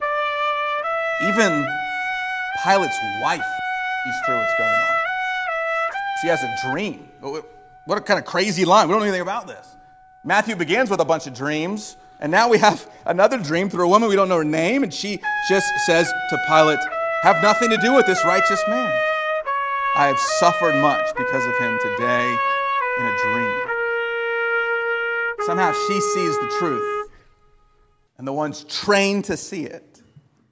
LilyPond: \new Staff \with { instrumentName = "trumpet" } { \time 4/4 \tempo 4 = 71 d''4 e''4 fis''4 g''4 | fis''4 e''4 fis''8 e''8 g''4 | fis''1~ | fis''1~ |
fis''2 gis''4 fis''4 | e''4 fis''8 e''8 dis''4 cis''4 | dis''4 b'4 cis''4 b'4 | ais'2 gis'2 | }